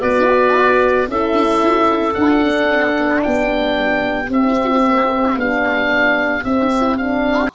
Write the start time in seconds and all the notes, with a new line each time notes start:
0.00 B3 F#4 B4 D5
1.08 C#4 E4 A4 E5
2.13 D4 F#5
3.22 B3 G4 G5
4.28 C4 E5
5.36 B3 D4 F5
6.44 C4 E5
6.97 D4 F5